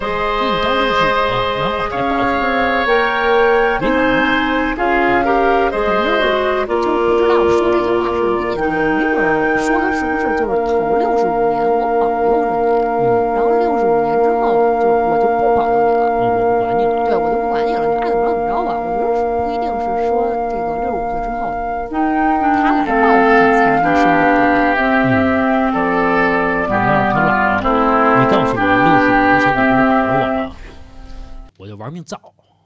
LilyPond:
<<
  \new Staff \with { instrumentName = "flute" } { \time 4/4 \tempo 4 = 63 dis''2 f''4 g''4 | gis''4 f''4 dis''4 d''4~ | d''4 g''2 f''4~ | f''1~ |
f''1~ | f''2. g''4 | f''2 e''4 d''4~ | d''4 c''4 g''4 e''4 | }
  \new Staff \with { instrumentName = "oboe" } { \time 4/4 c''2 cis''2 | c''4 gis'8 ais'8 c''4 ais'4~ | ais'1~ | ais'1~ |
ais'1~ | ais'1 | a'4 g'2 a'4 | g'8 f'8 e'4 g'2 | }
  \new Staff \with { instrumentName = "clarinet" } { \time 4/4 gis'2. ais'4 | dis'4 f'8 g'8 gis'8 fis'8 f'4~ | f'4 dis'2 d'4~ | d'1~ |
d'1~ | d'2. dis'8 d'8 | c'4 d'4 c'2 | b4 c'4 d'4 c'4 | }
  \new Staff \with { instrumentName = "bassoon" } { \time 4/4 gis2 cis'8 c'8 ais4 | c'4 cis'4 gis4 ais4 | ais,4 dis2 ais4~ | ais1~ |
ais1~ | ais2. dis'4 | a4 b4 c'4 f4 | g4 a4 b4 c'4 | }
>>